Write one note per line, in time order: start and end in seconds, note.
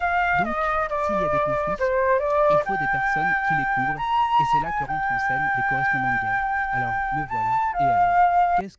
0.00 0.44 F5
0.44 0.88 D#5
0.89 1.77 D5
1.79 2.19 C5
2.19 2.63 D5
2.65 3.97 G5
3.97 4.63 A#5
4.63 4.85 G#5
4.87 7.29 G5
7.29 7.73 A5
7.73 8.61 F5